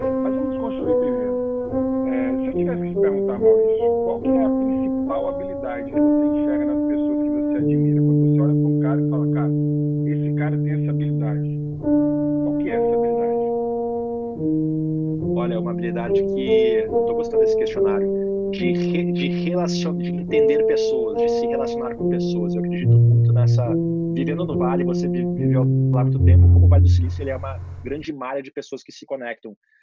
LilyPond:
\new Staff \with { instrumentName = "tuba" } { \time 4/4 \tempo 4 = 71 c'4 b4 c'4 f8 g8 | a8 ais8 c'4 cis'4 d'4~ | d'4 d2.~ | d2 d'4 ais4~ |
ais4 dis4 f4 g8 a8 | ais8 a8 g4 f2 | a4 ais4 f4 ais,4 | e4 f4 c4 f,4 | }